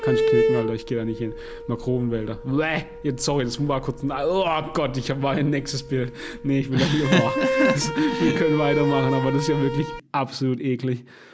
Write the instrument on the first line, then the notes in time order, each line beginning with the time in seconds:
violin
0.00 A4
0.73 A#4
7.03 C5
7.79 A#4